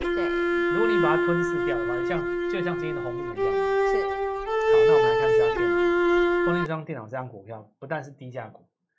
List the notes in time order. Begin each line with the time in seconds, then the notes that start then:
0.02 F4
3.35 G4
4.45 A4
5.56 F4